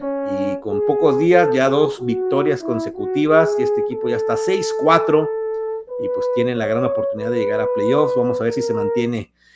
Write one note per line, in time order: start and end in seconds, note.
0.00 0.63 C#4
0.67 1.29 G#4
1.29 1.61 A4
1.64 1.96 G#4
1.97 2.60 F#4
2.60 2.92 E4
2.93 3.26 F#4
3.26 3.90 G#4
3.90 5.86 A4
5.87 6.52 B4
6.53 7.16 C#5
7.16 8.45 B4
8.45 9.11 A#4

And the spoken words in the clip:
y con pocos días ya dos victorias consecutivas y este equipo ya está 6-4 y pues tienen la gran oportunidad de llegar a playoffs. Vamos a ver si se mantiene